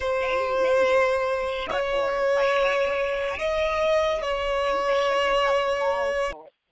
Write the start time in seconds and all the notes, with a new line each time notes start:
0.00 C5
1.70 C#5
3.38 D#5
4.21 C#5